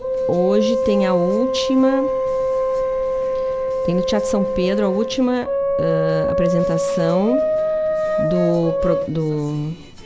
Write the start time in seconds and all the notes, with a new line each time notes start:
0.00 C5
5.43 C#5
7.25 D#5
8.62 C#5